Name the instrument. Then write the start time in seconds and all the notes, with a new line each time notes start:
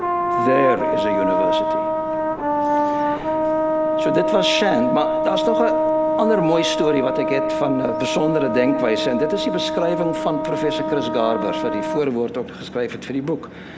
trombone
0.00 F4
0.77 D#4
2.39 D4
3.22 D#4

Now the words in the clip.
there is a university. So dit was Shand, maar daar's nog 'n ander mooi storie wat ek het van 'n besondere denkwyse en dit is die beskrywing van professor Chris Garbers wat die voorwoord ook geskryf het vir die boek